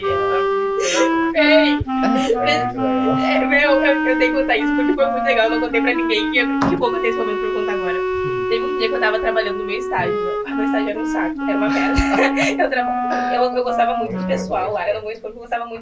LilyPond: \new Staff \with { instrumentName = "clarinet" } { \time 4/4 \tempo 4 = 132 g'2 e'4 d'4 | c'4 b4 c'2 | dis'2 d'4 ais4 | dis'8 cis'8 e'8 dis'8 cis'4 fis'4~ |
fis'1~ | fis'2 gis'4 cis'4 | dis'4 cis'2. | b2 ais4 fis4 | }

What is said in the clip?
Ah. Algum fã, alguma coisa? Ei! É muito legal. É, meu, eu, eu, tenho que contar isso, porque foi muito legal, eu não contei pra ninguém. Que, que bom que eu tenho esse momento pra eu contar agora. Hum. Teve um dia que eu tava trabalhando no meu estágio, meu, meu estágio era um saco, era uma merda. eu, traba, eu, eu gostava muito do pessoal lá, eu não vou expor porque eu gostava muito